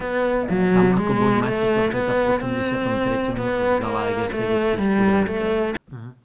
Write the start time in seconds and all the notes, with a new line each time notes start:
0.00 B3
0.49 F#3
0.97 G#3
1.43 A3
1.92 B3
2.40 C4
3.36 B3
3.82 A#3
4.32 A3
4.78 G3
5.26 A3